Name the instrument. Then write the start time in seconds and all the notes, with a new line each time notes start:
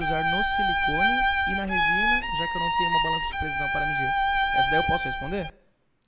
violin
0.00 G5
1.69 G#5
2.22 A#5
3.32 G5